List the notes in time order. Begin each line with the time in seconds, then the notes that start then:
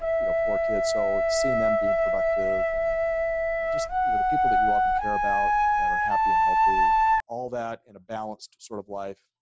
0.00 E5
3.88 F#5
4.98 G#5
6.09 A5